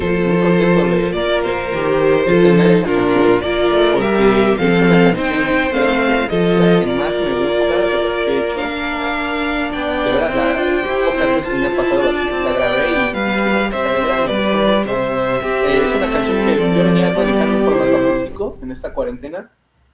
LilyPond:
<<
  \new Staff \with { instrumentName = "violin" } { \time 4/4 \tempo 4 = 105 c''2 d''8 c''4.~ | c''4 ais'4 d''4 e''4 | f''4 g''4 f''4 dis''4 | d''2. f''4~ |
f''4 g''2. | a''2 g''4 f''4 | e''4 d''4 e''2~ | e''4 d''2 c''4 | }
  \new Staff \with { instrumentName = "violin" } { \time 4/4 a'2 ais'2 | a'4 f'4 ais'2 | a'4 c''2 a'4 | ais'1~ |
ais'4 d''4 c''2~ | c''4 d''2 b'4 | c''4 b'4 c''4 g'4 | a'2 g'2 | }
  \new Staff \with { instrumentName = "viola" } { \time 4/4 f'2. g'4 | f'8 dis'8 d'4 f'4 g'4 | c'4 dis'4 c'4 f'4~ | f'2. d'4~ |
d'2 e'8 f'8 g'8 e'8 | f'2 g'2~ | g'2. c'4~ | c'2 b4 e'4 | }
  \new Staff \with { instrumentName = "cello" } { \time 4/4 f2 ais4 dis4 | f4 ais,4 ais8 a8 g4 | f4 c'4 a4 f4 | ais1~ |
ais4 b4 c'8 d'8 e'8 c'8 | f'8 e'8 d'8 c'8 b4 g4 | c'4 g4 c4 c'8 b8 | a8 g8 f4 g4 c4 | }
>>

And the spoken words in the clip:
muy contento de, de, estrenar esa canción, porque es una canción, creo que la que más me gusta de las que he hecho. O sea, de veras, la, pocas veces me ha pasado así. La grabé y dije, o sea, de veras me gustó mucho. Eh, es una canción que yo venía manejando un formato acústico en esta cuarentena.